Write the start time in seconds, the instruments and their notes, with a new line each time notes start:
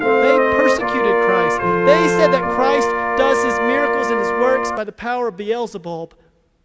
0.00 tuba A3, trombone C4, horn C5, trumpet F5
0.38 trumpet D#5
0.78 tuba A#3, trombone F4, horn A#4, trumpet D5
1.58 tuba F3, horn A4, trumpet C5
2.37 horn A#4, trumpet D5
2.43 tuba A#3